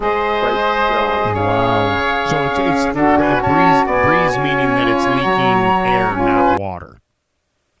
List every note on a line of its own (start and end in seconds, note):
0.00 1.35 G#3
0.00 2.95 G#4
0.00 1.34 C5
0.00 1.36 D#5
1.34 2.48 C#3
1.34 2.93 C#5
1.34 2.95 F5
2.50 2.94 C#4
2.94 3.39 D4
2.94 4.77 F#4
2.94 3.17 A4
2.94 3.17 F#5
3.17 3.42 B4
3.17 3.40 G#5
3.41 3.86 C#4
3.41 3.86 C#5
3.41 3.86 A5
3.86 4.31 B3
3.86 4.31 D5
3.86 5.22 G#5
4.31 5.24 C#4
4.31 6.35 C#5
4.78 5.20 F4
5.20 6.09 F#3
5.20 6.11 F#4
5.20 6.13 A#5
6.09 6.55 C#4
6.09 6.57 F4
6.09 6.57 G#5
6.35 6.57 B4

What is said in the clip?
quite strong. wow. So it's it's a breeze breeze meaning that it's leaking air, not water.